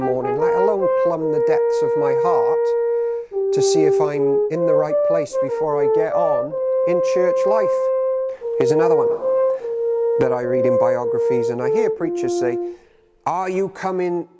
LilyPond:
\new Staff \with { instrumentName = "horn" } { \time 4/4 \tempo 4 = 150 g'8 gis'8 ais'4 c''4 ais'4~ | ais'1~ | ais'16 g'2 gis'4 c''8.~ | c''16 d''4 c''8 ais'8 a'4 d''8.~ |
d''16 c''2.~ c''8.~ | c''4 ais'2 c''4 | ais'2 c''4. ais'8~ | ais'4 a'4 f'2 | }